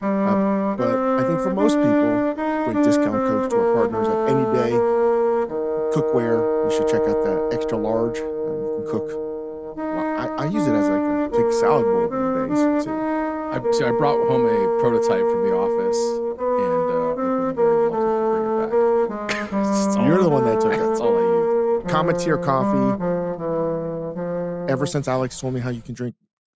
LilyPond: \new Staff \with { instrumentName = "bassoon" } { \time 4/4 \tempo 4 = 77 g4 c'4 d'4 dis'8 d'8 | c'8 ais8 a4 ais4 dis4~ | dis1~ | dis8 dis'4 d'4 ais4 c'8 |
d'8 dis'4 ais2~ ais8~ | ais4 b4 c'8 ais8 a4 | ais8 gis8 g4 a4 ais4 | f4 g8 f8 e4 f4 | }